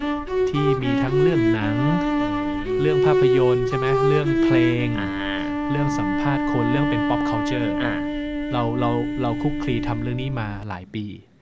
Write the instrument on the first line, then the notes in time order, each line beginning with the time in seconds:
viola
0.00 D4
0.27 F#4
0.54 G4
0.82 C#4
1.08 F#4
1.32 E4
1.59 D4
2.65 F#4
3.70 G4
4.24 E4
4.76 D4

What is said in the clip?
ที่มีทั้งเรื่องหนังอืมเรื่องภาพยนตร์ใช่ไหมเรื่องเพลงอ่า เรื่องสัมภาษณ์คนเรื่องเป็น pop culture อ่า เราเราเราคุกคลีทำเรื่องนี้มาหลายปี